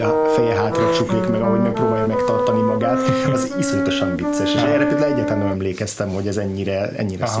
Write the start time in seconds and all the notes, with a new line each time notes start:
0.00 D#3
0.69 E3
1.08 F#3
1.41 G3
1.73 A3
2.10 B3
2.79 C4
3.48 C#4
4.21 D4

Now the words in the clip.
a feje hátra csuklik, meg ahogy megpróbálja megtartani magát, az iszonyatosan vicces. És Aha. erre például egyáltalán nem emlékeztem, hogy ez ennyire, ennyire Aha.